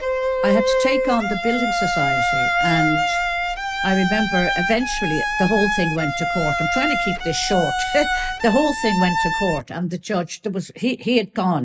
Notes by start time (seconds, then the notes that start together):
0.00 C5
1.19 F5
3.56 G5
4.79 G#5
5.97 F5
7.19 F#5
8.39 A5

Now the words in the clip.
I had to take on the building society and I remember eventually the whole thing went to court. I'm trying to keep this short. the whole thing went to court and the judge, there was, he, he had gone,